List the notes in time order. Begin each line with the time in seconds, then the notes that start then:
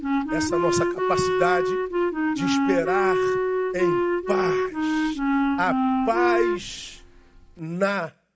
0.00 C#4
0.25 D#4
0.48 F4
0.94 F#4
1.90 F4
2.11 D#4
2.35 C#4
2.81 F#4
3.75 F4
4.22 F#4
4.70 D#4
5.13 C#4
5.64 C4
6.11 F4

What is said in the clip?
essa nossa capacidade de esperar em paz. A paz na